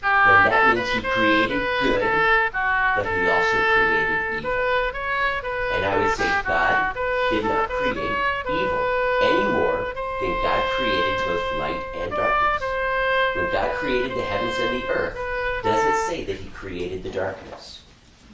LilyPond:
\new Staff \with { instrumentName = "oboe" } { \time 4/4 \tempo 4 = 119 g'4 a'8 b'8 c''4 b'4 | a'4 fis'4 a'2~ | a'8. b'4 cis''4 b'4 a'16~ | a'16 g'8 fis'4 b'4 a'8 b'8 cis''16~ |
cis''8. b'2. c''16~ | c''1 | d''4 c''2 b'4 | c''2 b'4 a'4 | }